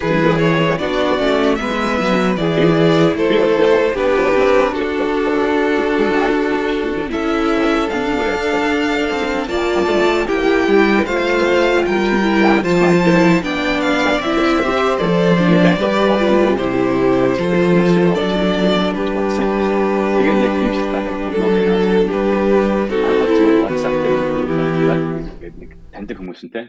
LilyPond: <<
  \new Staff \with { instrumentName = "violin" } { \time 4/4 \tempo 4 = 76 b'8 cis''8 d''4 e''4 d''4 | c''4 b'4 a'2~ | a'4 e''4 f''2 | a''4 g''4 f''4 g''4 |
a''4 g''8 f''8 e''4 d''4~ | d''4 c''2 d''4 | b'2. a'4 | b'4 a'4 b'4 g'4 | }
  \new Staff \with { instrumentName = "violin" } { \time 4/4 gis'4 fis'4 b'4 gis'4 | a'4 g'4 fis'2~ | fis'4 a'2. | d''4 g'4 c''4 ais'4 |
c''4 d''4. c''4. | b'4 g'4 a'2 | g'2. a'4 | g'4 fis'8 e'8 fis'4 e'4 | }
  \new Staff \with { instrumentName = "viola" } { \time 4/4 e'4 d'8 cis'8 b4 e'4~ | e'4 d'2.~ | d'4 e'4 d'2 | f'4 e'4 f'4. e'8 |
f'8 e'8 d'4 e'8 g'8 a'8 d'8 | g'8 f'8 e'4 f'4 d'4~ | d'1~ | d'4 dis'8 e'8 b2 | }
  \new Staff \with { instrumentName = "cello" } { \time 4/4 e4 b8 a8 gis8 fis8 e4 | a4 b8 c'8 d'2~ | d'4 cis'4 d'4. c'8 | ais8 a8 ais8 g8 a4 g4 |
f4 b4 c'4 f4 | g4 c4 f4 fis4 | g2. fis4 | g4 c'4 dis4 e4 | }
>>